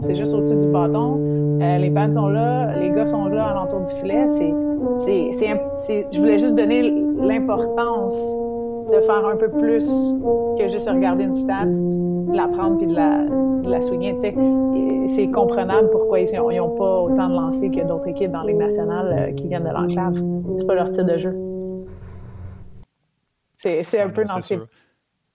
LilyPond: \new Staff \with { instrumentName = "tuba" } { \time 4/4 \tempo 4 = 88 d1 | d'4 cis'4 d'4 b4 | cis'4 d'4. c'8 ais4~ | ais4 a4 d'8 c'8 ais4 |
c'4 f4 f'8 e'8 d'8 c'8 | b4 c'4. ais8 a4 | ais4 c'4 cis'4 gis4 | cis4 f4 fis2 | }